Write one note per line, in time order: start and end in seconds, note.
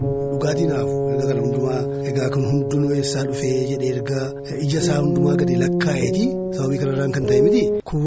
0.00 4.77 C#3
4.79 5.99 F3
6.01 7.21 F#3
7.23 7.80 G#3